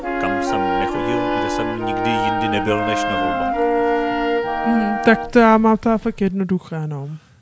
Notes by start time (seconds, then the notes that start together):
0.00 C#4 F4 G#4 F5
0.44 A#4 G5
0.87 D4 B4 G#5
1.76 D#4 A#4 G5
2.24 D#4
2.65 G#3 C5 F5
3.12 D4
3.33 C4
3.52 A#3 D4 A#4
4.41 D#3 A#3 G5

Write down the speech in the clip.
kam jsem nechodil, kde jsem nikdy jindy nebyl než na volbách. Mm, tak to já mám to fakt jednoduché, no.